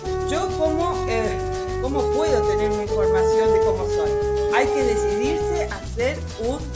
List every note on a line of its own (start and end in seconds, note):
0.02 1.90 F#4
1.90 2.85 G#4
2.88 3.77 A4
3.77 5.68 G#4